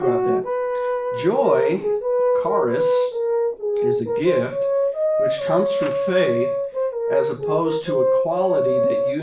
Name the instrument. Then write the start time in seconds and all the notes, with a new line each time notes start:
horn
0.00 F#4
0.44 B4
1.34 A#4
1.81 G#4
2.01 B4
2.45 A#4
2.67 B4
3.11 A#4
3.59 G#4
4.05 A#4
4.24 C5
4.48 C#5
4.93 D#5
5.38 C#5
6.72 C5
6.92 A#4
7.39 G#4
7.61 A#4
7.86 C5
8.28 C#5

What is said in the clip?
about that. Joy, charis, is a gift which comes through faith as opposed to a quality that you